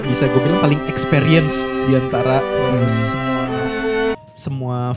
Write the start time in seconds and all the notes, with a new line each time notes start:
0.00 B3 D4 G4 D5
0.71 C4 E5
2.10 G3 B3 D5
2.78 C4 E5
3.47 A3 A4 F#5